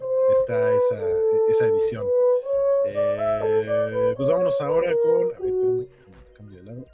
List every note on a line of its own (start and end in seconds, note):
0.00 0.47 C5
0.47 0.96 B4
0.98 1.95 A4
1.98 2.42 B4
2.42 2.91 C#5
2.94 3.17 D5
3.17 3.41 E5
3.41 3.65 A4
3.67 3.91 D5
3.92 4.16 B4
4.16 4.64 C#5
4.65 4.87 B4
4.87 5.36 A#4
5.39 5.88 F#4